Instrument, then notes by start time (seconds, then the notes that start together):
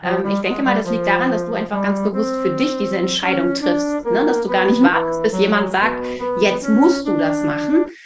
bassoon
0.02 F3
0.23 G3
0.43 G#3
0.64 G3
0.84 F3
1.72 G3
2.12 C4
3.22 C#4
3.60 D4
4.03 A#3
4.46 B3
4.90 E3
5.31 F#3
5.78 B2
6.18 B3
6.61 C#4
7.03 D4